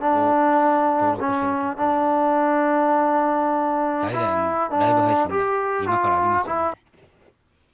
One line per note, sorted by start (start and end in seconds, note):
0.00 1.18 D4
1.20 1.76 C#4
1.76 4.12 D4
4.13 4.70 E4
4.70 5.29 D4
5.29 5.86 G4
5.86 6.45 F4
6.46 6.74 E4